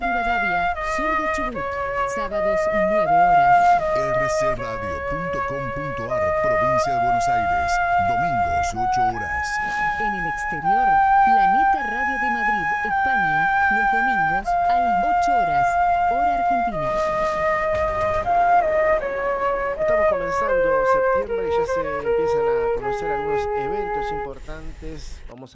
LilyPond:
\new Staff \with { instrumentName = "flute" } { \time 4/4 \tempo 4 = 79 f''4 dis''4 cis''4 dis''4 | f''4 dis''4 cis''2 | dis''4 f''2~ f''8 fis''8 | gis''2 g''4. gis''8~ |
gis''4 g''2 f''4~ | f''2 dis''2 | f''8 dis''8 cis''4 dis''8 cis''8 c''4 | ais'8 c''16 cis''16 ais'4 gis'2 | }